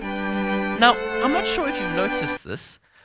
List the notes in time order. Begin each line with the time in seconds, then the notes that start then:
0.00 G3 D4 B4 G5
0.78 A3 A4 C5 F#5
1.60 B3 D4 B4 G5